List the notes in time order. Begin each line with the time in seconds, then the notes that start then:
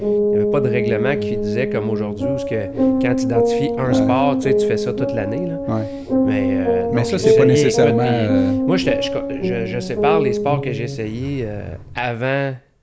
0.00 G#3
2.19 C#4
2.77 C4
3.32 A#3
3.89 C4
4.43 G#3
4.97 C#4
6.10 C4
6.64 A#3
7.22 A3
7.73 A#3
8.28 C4
8.85 C#4
9.40 F#3
9.95 G#3
10.47 C#3